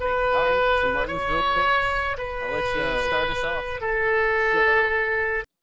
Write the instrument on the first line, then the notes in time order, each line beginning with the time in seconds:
oboe
0.00 B4
1.07 C#5
2.17 B4
3.80 A4